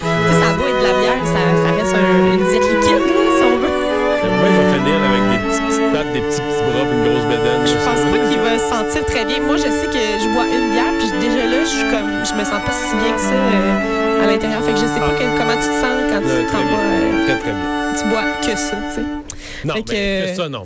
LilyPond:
<<
  \new Staff \with { instrumentName = "violin" } { \time 4/4 \tempo 4 = 100 e''4 dis''4 cis''2 | b'4 cis''4 d''2 | e''2 fis''2~ | fis''1 |
a''2. g''4 | fis''2 e''2 | fis''2. a''4~ | a''8 g''8 fis''2. | }
  \new Staff \with { instrumentName = "violin" } { \time 4/4 b'2. ais'4 | b'4 fis'4. gis'8 a'4 | b'4 a'2.~ | a'1~ |
a'1~ | a'4 b'2 a'4~ | a'1~ | a'1 | }
  \new Staff \with { instrumentName = "viola" } { \time 4/4 gis'4 fis'4 gis'4 fis'4~ | fis'8 e'4. d'2~ | d'4 cis'4 d'2~ | d'1~ |
d'4 e'4. d'8 e'8 cis'8 | d'2. cis'4 | d'2. e'8 d'8 | e'4 d'2. | }
  \new Staff \with { instrumentName = "cello" } { \time 4/4 e4 b4 e4 fis4 | gis4 ais4 b4 fis4 | g4 a4 d2~ | d2. d'4~ |
d'4 cis'4. b8 cis'8 a8 | d'8 cis'8 b8 a8 g4 a4 | d2 d'4 cis'4~ | cis'4 d'2. | }
>>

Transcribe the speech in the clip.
Tu sais, ça être de la bière, ça, ça reste un- une diète liquide là, si on veut. Moi, il va finir avec des petites, petites pattes, des petits petits bras, puis une grosse bédaine. Je pense pas qu'il va se sentir très bien. Moi, je sais que je bois une bière, puis déjà là, je suis comme, je me sens pas si bien que ça euh, à l'intérieur. Fait que je sais Ah. pas que- comment tu te sens quand tu t'en bois, euh, Très, très bien. tu bois que ça, tu sais. Non, Fait mais que- que ça, non.